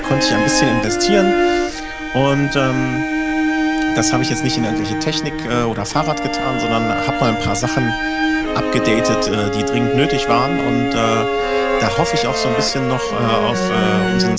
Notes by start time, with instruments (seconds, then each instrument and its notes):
0.00 cello C4, viola D#4, violin C5 G#5
0.85 cello D4, viola F4, violin A#4 F5
1.69 viola D#4, cello D#4, violin G5
4.22 cello D#3
5.92 cello A#3, viola D4, violin F5
7.60 viola D#4, cello D#4, violin G5
8.43 cello C4, violin G#4 D#5
9.27 cello C#4, viola C#4, violin F5
10.99 viola G#4, violin C#5
11.41 cello C4
11.85 cello A#3, viola A#4
12.25 cello A3, viola C5, violin D#5
12.68 cello A#3, viola A#4, violin C#5
13.09 cello G#3
13.49 cello F#3, violin F#5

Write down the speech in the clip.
konnte ich ein bisschen investieren und ähm, das habe ich jetzt nicht in irgendwelche Technik äh, oder Fahrrad getan, sondern habe mal ein paar Sachen abgedatet, äh, die dringend nötig waren. Und äh, da hoffe ich auch so ein bisschen noch äh, auf äh, unseren